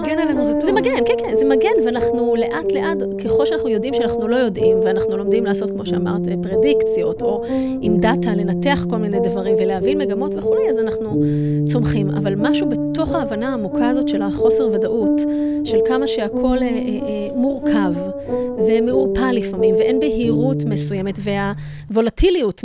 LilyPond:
\new Staff \with { instrumentName = "tuba" } { \time 4/4 \tempo 4 = 92 dis'8 d'8 c'8 ais8 a4 ais4 | g4 a4 ais4 a4 | g4 f4 a4 ais8 c'8 | f2 ais8 a8 g4 |
a4 d2 d'4 | cis'4 d'4 a4 d'4 | a4 b4 cis'4 d'8 cis'8 | b8 a8 g4 a4 d4 | }